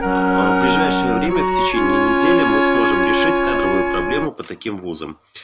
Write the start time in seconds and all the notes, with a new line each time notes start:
0.00 F#3 C#4 A#4 F#5
1.29 F#4 C#5 A#5
1.71 C#4 F4 G#5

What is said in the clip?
В ближайшее время, в течение недели, мы сможем решить кадровую проблему по таким вузам.